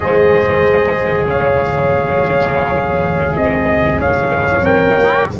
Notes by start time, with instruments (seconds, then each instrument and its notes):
0.00 tuba G#3, trombone G#4, horn C5, trumpet D#5
1.26 tuba C#4, horn C#5, trumpet F5
3.36 tuba C4, trumpet D#5, horn D#5
3.99 tuba C#4, horn C#5, trumpet F5
4.61 tuba C4, trombone A#4, trumpet G5
4.96 tuba A#3